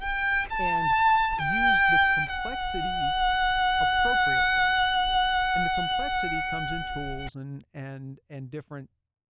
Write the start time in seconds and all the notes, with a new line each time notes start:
0.00 G5
0.50 A5
1.38 G5
2.28 F#5